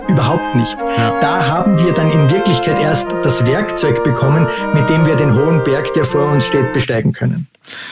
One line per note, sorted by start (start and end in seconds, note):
0.00 0.78 G#3
0.00 0.75 D#4
0.00 0.76 C5
0.00 0.77 G#5
0.75 1.53 A#3
0.75 1.50 C#4
0.75 1.52 C#5
0.75 1.53 F5
1.52 1.71 A#3
1.52 1.91 C4
1.52 3.04 C5
1.52 2.29 D#5
1.72 2.28 G4
1.91 2.27 A#3
2.27 2.65 A3
2.27 4.55 F4
2.27 3.04 F5
2.67 3.05 G3
3.04 3.81 F3
3.04 3.42 A#4
3.04 3.80 D#5
3.43 3.81 A4
3.80 4.18 A#3
3.80 6.08 A#4
3.80 4.56 D5
4.18 4.56 A3
4.55 4.94 G3
4.55 4.93 D#4
4.55 4.98 D#5
4.94 5.32 F3
4.94 5.32 F4
4.94 5.34 D5
5.32 6.07 D#3
5.32 6.08 G4
5.32 6.84 C5
6.07 6.83 F3
6.07 6.47 F4
6.07 6.84 A4
6.47 6.84 D#4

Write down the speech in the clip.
Überhaupt nicht. Ja. Da haben wir dann in Wirklichkeit erst das Werkzeug bekommen, mit dem wir den hohen Berg, der vor uns steht, besteigen können.